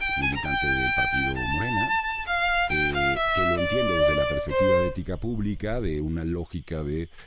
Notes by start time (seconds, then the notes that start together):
0.00 G5
0.22 G#5
0.34 A#5
0.44 G5
1.35 A5
2.26 F5
2.69 G5
2.94 F5
3.16 E5
3.57 D5
4.49 C5